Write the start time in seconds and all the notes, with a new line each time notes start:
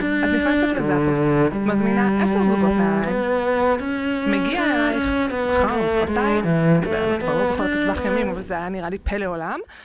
0.00 D4
0.78 D3
1.51 G3
3.03 B3
3.79 C#4
4.56 D4
4.93 C#4
5.30 B3
5.69 A3
6.07 G#3
6.44 E3
6.85 A3
7.20 B3
7.58 D4
7.95 B3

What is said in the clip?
את נכנסת לזאפוס, מזמינה 10 זוגות נעליים, מגיע אלייך מחר, מחרתיים, זה, אני כבר לא זוכרת את הטווח ימים, אבל זה היה נראה לי פלא עולם.